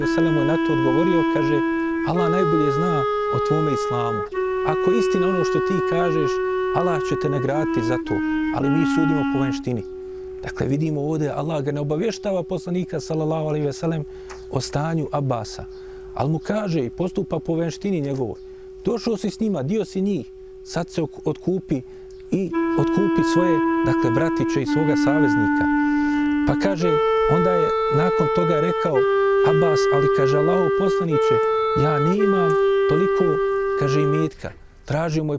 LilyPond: \new Staff \with { instrumentName = "clarinet" } { \time 4/4 \tempo 4 = 56 e'2 gis'2 | fis'2. e'8 dis'8 | cis'4 fis'2.~ | fis'1~ |
fis'1~ | fis'4 e'2 d'4~ | d'4 a'2 g'4~ | g'4 a'4 g'2 | }